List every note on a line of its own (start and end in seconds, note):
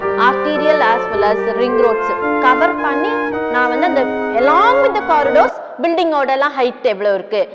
0.00 0.54 G3
0.00 0.54 G4
0.00 0.26 A#4
0.00 1.64 D5
0.28 0.54 C5
0.54 1.10 F#3
0.54 1.36 A4
0.54 0.82 D5
0.82 1.09 C5
1.12 1.66 G3
1.12 1.67 A#4
1.36 1.92 G4
1.66 2.21 A3
1.66 2.77 A4
1.66 2.21 C5
1.92 3.30 F4
2.21 3.31 D4
2.21 2.76 F5
2.77 3.87 A#4
2.77 3.32 G#5
3.32 3.84 D#4
3.32 4.38 D#4
3.32 4.37 F#5
3.84 4.39 C4
3.84 4.94 G#4
4.37 5.21 C#4
4.37 4.96 C#4
4.37 4.93 F5
4.94 5.23 A#3
4.94 5.49 A#4
4.94 5.49 F#5
5.22 5.49 C4
5.22 5.49 D#4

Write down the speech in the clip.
arterial as well as ring roads cover பண்ணி நான் வந்து அந்த எலாங் வித் த காரிடோர்ஸ் பில்டிங்கோட எல்லாம் ஹைட் எவ்வளோ இருக்கு?